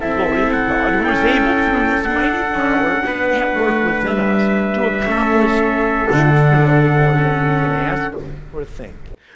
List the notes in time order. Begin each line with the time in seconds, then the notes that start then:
0.00 C4 E4 A4 E5
0.51 F#5
1.03 C#4 G5
2.03 D4 F#5
2.52 C#4
3.05 B3 B4
3.55 A3
4.05 G3 E5
5.04 A3 C#4 A4
6.10 D3 D4 F#5
7.13 C#4